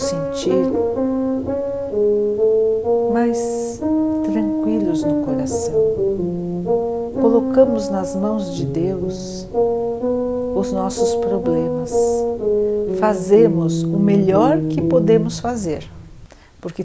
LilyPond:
\new Staff \with { instrumentName = "tuba" } { \time 4/4 \tempo 4 = 126 cis'4 c'8 ais8 c'4 cis'4 | gis4 a4 ais2 | dis'2~ dis'8 d'8 c'8 ais8 | a8 g8 f4 ais4 c'4 |
cis'2 cis4 fis4 | ais4 b2 ais4 | b4 ais4 gis4 fis4 | e2 dis4 e4 | }